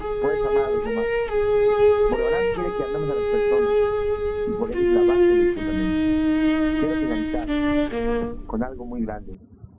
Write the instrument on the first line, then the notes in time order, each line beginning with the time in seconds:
viola
0.00 G#4
0.85 A#4
1.28 G#4
2.13 A#4
2.56 G#4
4.73 F4
5.56 D#4
7.47 D4
7.91 A#3